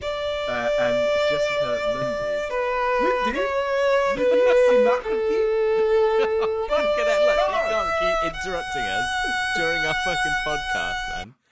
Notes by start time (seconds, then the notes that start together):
0.02 D5
2.50 B4
3.34 C#5
4.17 B4
5.03 A4
6.68 D5
7.52 E5
8.33 F#5